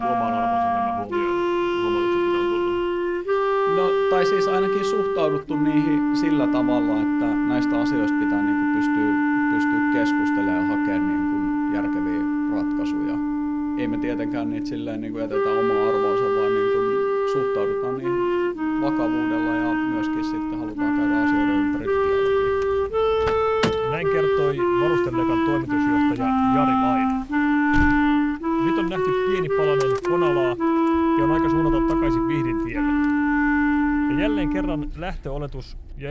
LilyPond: \new Staff \with { instrumentName = "clarinet" } { \time 4/4 \tempo 4 = 55 ais4 f'2 g'4~ | g'4 d'2.~ | d'1~ | d'2 g'2~ |
g'8 f'8 dis'2 d'4 | g'4 a'4 g'8 f'8 e'8 d'8 | c'4 d'4 e'8 fis'8 g'8 f'8 | e'2 d'2 | }